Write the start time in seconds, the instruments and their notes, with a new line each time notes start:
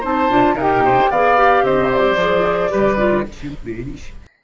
0.00 bassoon C4, clarinet D#4, oboe C5, flute A5
0.29 bassoon D4, clarinet F4
0.55 bassoon D#4, clarinet G4, oboe A#4, flute G5
0.84 oboe C5
1.10 bassoon B3, clarinet G#4, oboe D5, flute F5
1.37 clarinet G4
1.62 bassoon C4, oboe C5, flute D#5
1.91 flute D5
2.16 bassoon F3, clarinet G#4
2.69 bassoon G3, clarinet G4, oboe B4
2.97 clarinet F4